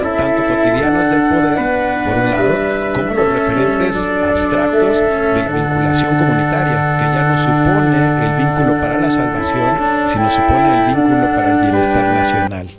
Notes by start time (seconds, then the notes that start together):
0.00 C#4 E4 A4 E5
0.81 D4 F#5
1.56 B3 B4
2.36 G3 E5
3.13 A3 C#4 A4
3.56 G3
3.92 F#3 D4 D5
4.71 A3 E5
5.09 C#4
5.46 D3 D4 F#5
8.60 D4
9.36 C#4 E4 A5
9.78 D4
10.16 E4 G5
10.93 D4 F#5
11.71 G3 B4 G5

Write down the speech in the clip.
tanto cotidianos del poder, por un lado, como los referentes abstractos de la vinculación comunitaria, que ya no supone el vínculo para la salvación, sino supone el vínculo para el bienestar nacional.